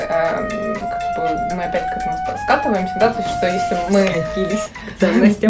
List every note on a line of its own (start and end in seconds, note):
0.00 0.78 D#5
0.79 1.57 F5
1.59 2.34 F#5
2.34 2.73 G#5
2.73 3.12 F#5
3.12 3.90 F5
3.92 4.66 D#5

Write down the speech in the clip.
Эм, Как бы мы опять к этому скатываемся, да, то есть что если мы Скатились ценностям.